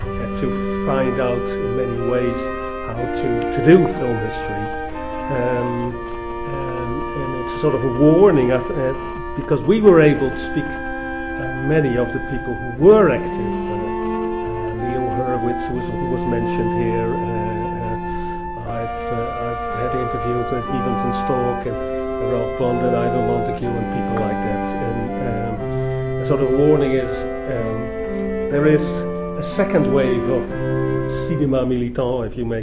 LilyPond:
<<
  \new Staff \with { instrumentName = "flute" } { \time 4/4 \tempo 4 = 61 d''2 dis''4 f''4 | g''4 a''4 ais''2~ | ais''2 g''2~ | g''4 a''2 g''4 |
a''2. f''4~ | f''4 g''4 e''4 f''4 | g''4. f''8 e''2~ | e''4 d''2 c''4 | }
  \new Staff \with { instrumentName = "viola" } { \time 4/4 b'2 c''4 ais'4~ | ais'4 c''4 d''2~ | d''2 c''2~ | c''1~ |
c''2. d''4~ | d''2 c''2 | b'2 g'2 | a'2 g'8 f'8 e'4 | }
  \new Staff \with { instrumentName = "viola" } { \time 4/4 g'2. f'4 | dis'2 f'2~ | f'2 e'2~ | e'4 f'2~ f'8 e'8 |
f'2. ais'4~ | ais'4 b'4 g'4 gis'4 | d'2 c'2~ | c'2 b4 g4 | }
  \new Staff \with { instrumentName = "double bass" } { \time 4/4 g2 c'4 d'4 | dis'4 c'4 ais2~ | ais2 c'2~ | c'4 f8 g8 a4 c'4 |
f2. ais4 | gis4 g4 c'4 f4 | g2 c4 c'8 b8 | a8 g8 f4 g4 c4 | }
>>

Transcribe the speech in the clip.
had to find out in many ways how to, to do film history. Um, um, and it's sort of a warning uh, because we were able to speak uh, many of the people who were active uh, uh, Leo Hurwitz, who was, who was mentioned here. Uh, uh, I've, I've had interviews with Ivens and Storck and Ralph Bond and Ivor Montagu and people like that. And um, a sort of warning is um, there is a second wave of cinema militant, if you may